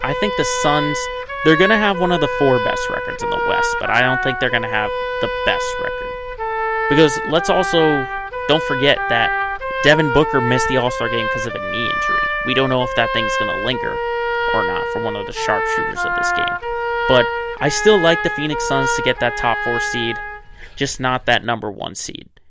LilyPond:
\new Staff \with { instrumentName = "oboe" } { \time 4/4 \tempo 4 = 94 b'2 cis''4 b'4~ | b'4 ais'4 fis'4 b'4~ | b'2 a'4. g'8~ | g'4 b'4 g'4 c''8 ais'8 |
a'4 c''4 d''2 | c''4. ais'2~ ais'8 | a'4 f'4 ais'4. gis'8~ | gis'4 ais'4 gis'2 | }